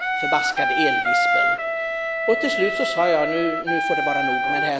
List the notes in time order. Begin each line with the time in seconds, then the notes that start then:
0.00 F#5
0.55 G5
1.04 F5
1.57 E5
3.66 G5